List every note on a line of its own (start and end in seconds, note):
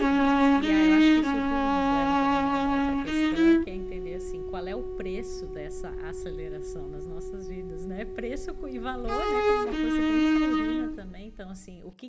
0.00 0.61 C#4
0.62 1.23 D#4
1.23 3.05 C#4
3.07 3.35 D#4
3.35 3.63 E4
3.63 9.08 F#4
9.09 9.69 G#4
9.72 10.93 D#4